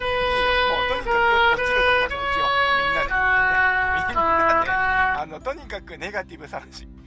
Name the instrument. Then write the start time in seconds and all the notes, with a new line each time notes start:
oboe
0.00 B4
1.05 A#4
1.57 B4
2.09 C#5
3.09 F#4
4.14 E4
4.66 F#4